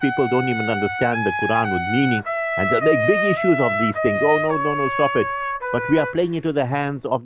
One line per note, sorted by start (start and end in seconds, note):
0.00 1.12 F#5
1.12 1.64 G#5
1.64 2.20 F#5
2.25 2.81 E5
2.81 3.36 D#5
3.36 3.92 E5
3.94 4.49 D#5
4.49 5.60 C#5
5.60 6.17 B4